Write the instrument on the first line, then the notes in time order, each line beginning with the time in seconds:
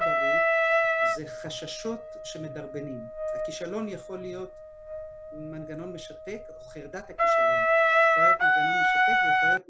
trumpet
0.00 E5
1.16 D#5
7.18 E5
8.39 F#5